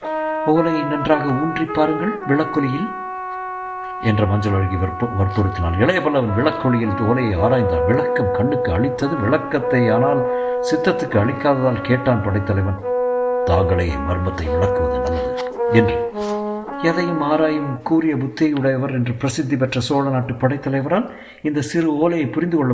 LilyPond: \new Staff \with { instrumentName = "trombone" } { \time 4/4 \tempo 4 = 108 dis'4 e'4 fis'4 gis'4 | fis'1~ | fis'2.~ fis'16 e'8.~ | e'16 cis'4 b2~ b8.~ |
b16 cis'4 b2~ b8. | cis'2. b4~ | b4 cis'4 b2 | ais4 gis4 cis'2 | }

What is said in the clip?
ஓலையை நன்றாக ஊன்றி பாருங்கள் விளக்கொலியில் என்ற மஞ்சள் அழகி வற்பு வற்புறுத்தினான் இளையபல்லவன் விளக்கொலியில் ஓலையை ஆராய்ந்தான். விளக்கம் கண்ணுக்கு அளித்தது விளக்கத்தை ஆனால் சித்தத்துக்கு அளிக்காததால் கேட்டான் படைத்தலைவன். தாங்களே மர்மத்தை விளக்குவது நல்லது என்று எதையும் ஆராயும் கூறிய புத்தியுடையவர் என்று பிரசித்தி பெற்ற சோழ நாட்டு படைத்தலைவரால் இந்த சிறு ஓலையை புரிந்து கொள்ள